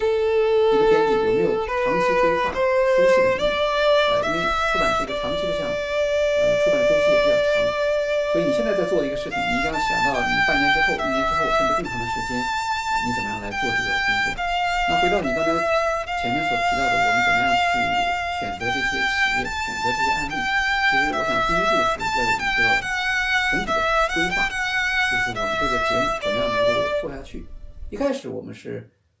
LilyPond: \new Staff \with { instrumentName = "violin" } { \time 4/4 \tempo 4 = 71 a'2 b'4 c''4 | d''4 e''4 d''2~ | d''2. f''8 a''8 | g''4 e''4 a''2 |
g''4 f''4 e''4 f''4~ | f''2 g''4 a''4 | g''4 e''4 a''8 g''8 fis''4 | e''8 fis''16 g''16 fis''4 e''4 d''4 | }